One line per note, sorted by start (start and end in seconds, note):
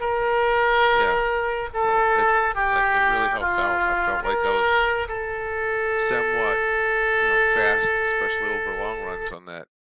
0.00 1.69 A#4
1.74 2.55 A4
2.55 3.39 G4
3.40 4.23 F4
4.23 5.07 A#4
5.08 9.30 A4